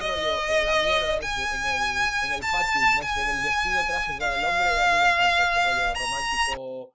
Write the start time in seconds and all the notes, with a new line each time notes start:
0.00 D#5
1.22 G#5
2.41 A5
3.02 G#5
4.20 F5
5.94 A#5